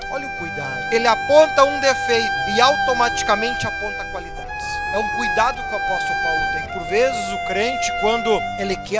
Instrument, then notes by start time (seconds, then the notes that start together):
violin
0.00 G5
4.48 G#5
5.56 G5
6.68 F5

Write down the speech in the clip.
Olha o cuidado. Ele aponta um defeito e automaticamente aponta qualidades. É um cuidado que o apóstolo Paulo tem. Por vezes, o crente, quando ele quer